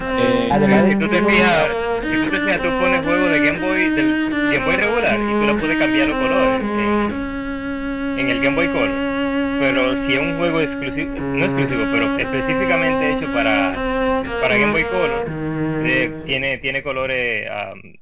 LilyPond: \new Staff \with { instrumentName = "cello" } { \time 4/4 \tempo 4 = 118 c'4 g4 gis4 ais4 | dis'8 d'8 c'4 d'4 dis'4~ | dis'8 d'8 c'8 ais8 gis4 dis'4 | c'4 gis4 cis'2~ |
cis'1~ | cis'2 cis4 cis'4 | c'2 cis'4 c'4 | ais8 gis8 ais4 dis2 | }